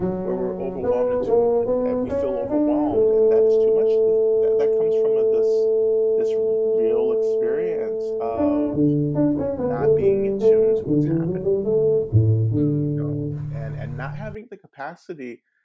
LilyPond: \new Staff \with { instrumentName = "tuba" } { \time 4/4 \tempo 4 = 144 fis2 b4 ais4 | b4 cis'4 d'4 a4~ | a1~ | a1~ |
a1 | d'4 d4 d'8 cis'8 b8 a8 | g4 a4 d8 e8 fis8 g8 | a4 a,4 d2 | }